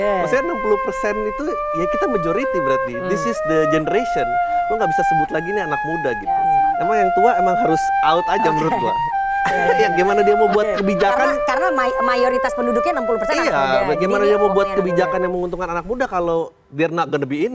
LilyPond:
\new Staff \with { instrumentName = "flute" } { \time 4/4 \tempo 4 = 125 c''2. d''4~ | d''4 c''4 cis''4 dis''4 | f''2 g''4 gis''4~ | gis''4 g''4 f''2 |
g''4 a''4 ais''4 g''4~ | g''4 f''4 dis''8 d''4. | c''2 d''4 e''4~ | e''4 d''2 c''4 | }